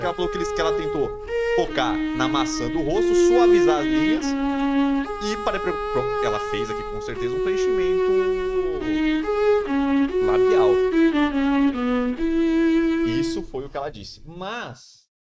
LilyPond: \new Staff \with { instrumentName = "viola" } { \time 4/4 \tempo 4 = 143 gis'2. ais'4 | dis'2. f'4~ | f'4 dis'4 cis'2 | gis'1~ |
gis'4 fis'2.~ | fis'4 dis'4 gis'4 cis'4 | fis'2 e'8 d'8 cis'4 | b4 e'2. | }